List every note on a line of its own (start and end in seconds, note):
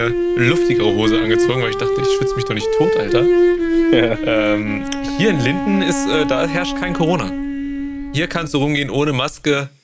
0.00 1.02 F4
1.02 1.27 E4
1.27 1.51 F4
1.51 2.54 G4
2.60 3.07 A4
3.07 3.58 F4
3.58 4.10 E4
4.13 4.64 D#4
4.64 8.52 C#4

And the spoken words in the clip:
eine luftigere Hose angezogen, weil ich dachte, ich schwitze mich doch nicht tot, Alter. Ja. Ähm, hier in Linden ist, äh, da herrscht kein Corona. Hier kannst du rumgehen ohne Maske.